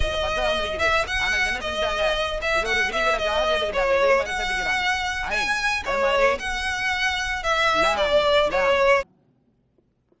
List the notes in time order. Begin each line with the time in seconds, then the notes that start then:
0.00 D#5
0.78 E5
1.07 F#5
1.60 D#5
2.41 E5
2.65 F#5
2.92 E5
3.18 D#5
3.73 C#5
4.25 F#5
5.30 G#5
5.85 C#5
6.39 F#5
7.43 E5
7.96 D5
8.51 C#5